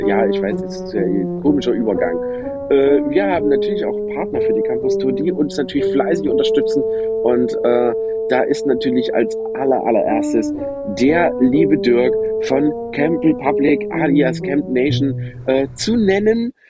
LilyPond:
\new Staff \with { instrumentName = "tuba" } { \time 4/4 \tempo 4 = 125 g4 fis4 f4 fis4 | b4 cis'4 d'4 gis4~ | gis4 a4 g4 fis4 | g4 a2.~ |
a1~ | a4 d'4 cis'4 b4 | g4 a4 ais4 b4 | gis4 e4 fis4 b,4 | }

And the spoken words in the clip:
ja, ich weiß, es ist ja ein komischer Übergang. Äh, wir haben natürlich auch Partner für die Campus Tour, die uns natürlich fleißig unterstützen. Und äh, da ist natürlich als aller, allererstes der liebe Dirk von Camp Republic alias Camp Nation äh, zu nennen.